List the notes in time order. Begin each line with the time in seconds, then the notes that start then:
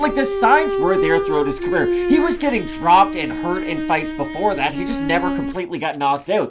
0.00 G4
1.59 F4
2.38 D#4
4.73 C#4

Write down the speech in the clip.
Like the signs were there throughout his career. He was getting dropped and hurt in fights before that. He just never completely got knocked out.